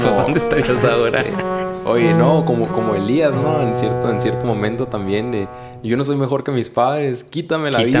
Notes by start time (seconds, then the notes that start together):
0.00 B3
0.32 A#3
0.66 G#3
1.32 F#3
1.99 E3
2.67 F#3
3.34 B2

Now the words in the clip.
pues, ¿dónde estarías ahora? Oye, no, como, como Elías, ¿no? En cierto, en cierto momento también de yo no soy mejor que mis padres, quítame la vida.